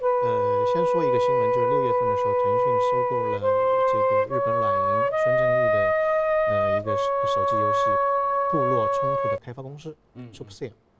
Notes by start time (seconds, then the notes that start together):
0.00 B4
3.41 C5
4.27 C#5
5.10 D#5
6.83 C#5